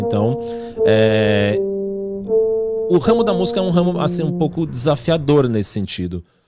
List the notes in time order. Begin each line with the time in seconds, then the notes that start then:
0.00 A#3
0.76 A3
1.50 G3
2.27 A3
3.03 A#3
3.72 F3